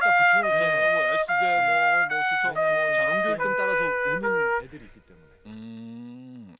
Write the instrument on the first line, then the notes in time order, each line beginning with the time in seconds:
trumpet
0.00 F5
0.42 D#5
1.27 F5
2.09 F#5
2.55 D#5
3.38 B4
4.22 A#4